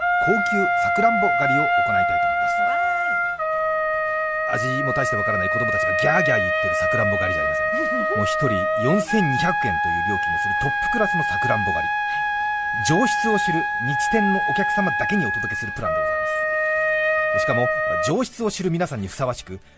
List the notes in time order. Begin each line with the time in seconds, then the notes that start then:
0.00 F5
3.38 D#5
9.06 G#5
15.84 D#5